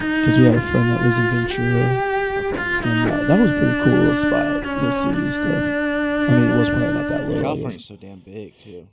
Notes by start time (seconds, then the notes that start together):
0.00 D#4
0.55 F4
1.50 G4
2.57 F4
2.82 D#4
3.09 D4
4.64 C#4
5.13 D4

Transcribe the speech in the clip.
because we had a friend that lives in Ventura, Okay. Yeah. and uh, that was a pretty cool little spot, little city and stuff. I mean, it was probably not that little. California's so damn big too.